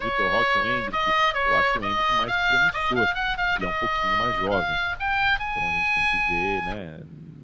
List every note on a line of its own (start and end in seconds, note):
0.00 0.90 C#5
0.92 1.34 D#5
1.34 1.79 C#5
1.82 2.27 D#5
2.27 2.72 F5
2.73 2.95 D#5
2.95 3.14 F5
3.14 3.37 F#5
3.37 3.59 F5
3.60 4.50 D#5
4.50 4.95 F5
4.99 5.39 G5
5.39 6.74 G#5